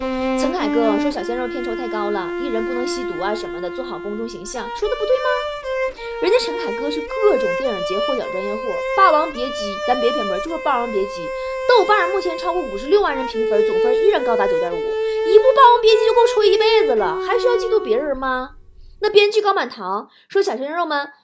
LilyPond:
\new Staff \with { instrumentName = "violin" } { \time 4/4 \tempo 4 = 106 c'4 d'4 f'2~ | f'1 | ais'8 d''4. c''8 ais'4.~ | ais'8 c''4 d''4 c''4.~ |
c''8 d''2 c''4.~ | c''2. ais'8 a'8~ | a'4 b'4 a'2 | b'4 a'4 fis'2 | }